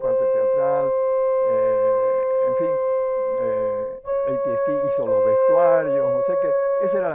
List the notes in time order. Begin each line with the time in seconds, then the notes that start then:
0.00 C5
4.04 C#5
5.06 C5
5.82 C#5